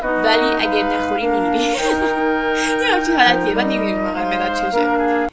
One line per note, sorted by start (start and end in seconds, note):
0.00 0.29 B3
0.00 1.19 D#4
0.00 0.60 F#4
0.00 0.60 D#5
0.30 0.59 A#3
0.60 1.18 G#3
0.60 1.20 B4
0.60 1.77 F5
1.19 1.75 A#3
1.19 1.77 D4
1.19 4.14 A#4
1.75 3.22 D#3
1.75 4.71 D#4
1.75 3.53 G5
3.25 3.52 F3
3.52 4.11 G3
3.52 4.14 D#5
4.14 4.71 G#3
4.14 4.73 C5
4.14 5.29 F5
4.71 5.29 A#3
4.71 5.29 D4
4.71 4.98 A#4
4.98 5.27 G#4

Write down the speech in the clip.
ولی اگه نخوری میمیری. یه همچین حالتیه. بعد نمی‌دونیم واقعا مدت چشه